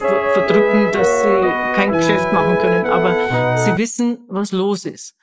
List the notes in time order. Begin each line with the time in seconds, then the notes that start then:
0.00 C#4 G#4 C#5 E5
0.47 G#3 B4
0.93 A#3 F#4 C#5
1.41 B3 B4 D#5
1.87 E3 E4 G#5
2.14 F#3
2.36 G#3
2.58 A3
2.82 B3 A4 F#5
3.30 B2 D#4 B4
3.54 A4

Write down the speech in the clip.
verdrücken, dass sie kein Geschäft machen können, aber sie wissen, was los ist.